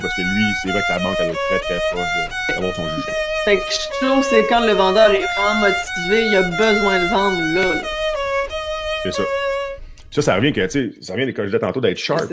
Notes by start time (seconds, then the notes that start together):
0.00 F#5
0.67 F5
0.97 D#5
1.33 C#5
1.62 D#5
1.96 F5
2.30 F#5
2.61 D#5
3.90 C#5
4.57 D#5
5.20 F5
5.86 F#5
6.50 F5
7.17 F#5
7.83 D#5
8.15 C#5
8.49 D#5
9.13 C#5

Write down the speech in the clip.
parce que lui, c'est vrai que la banque, elle doit être très, très proche d'avoir son jugement. Fait que chaud, c'est quand le vendeur est vraiment motivé, il a besoin de vendre là, là. C'est ça. ça, ça revient que, ça revient, comme je disais tantôt, d'être sharp.